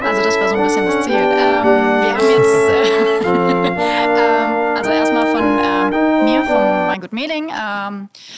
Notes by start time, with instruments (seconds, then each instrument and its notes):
0.00 tuba C#4, trombone E4, horn A4, trumpet E5
0.54 tuba D4, trombone D4, trumpet F#5
0.86 trombone C#4
1.06 tuba B3, trombone D4, horn G4, trumpet G5
1.62 tuba G3, horn D5, trumpet F#5
2.14 tuba A3, trombone C#4, horn A4, trumpet E5
3.23 tuba F3, trombone C4, trumpet F5
3.75 tuba A#3, trombone D4, horn A#4
4.83 tuba D#4, trombone D#4, trumpet G5
5.36 tuba D4, trombone F4, trumpet G#5
5.91 tuba D#4, trombone D#4, trumpet G5
6.17 horn C5
6.45 tuba B3, trombone D4, horn D5